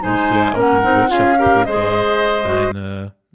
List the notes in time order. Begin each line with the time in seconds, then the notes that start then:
0.00 G#3 D#4 C5 G#5
0.53 A#3 C#4 A#4 F#5
0.82 C4 D#4
1.07 C#4 F4 G#4 F5
1.38 G4 A#4
1.64 G#3 G#4 C5 D#5
2.45 F#4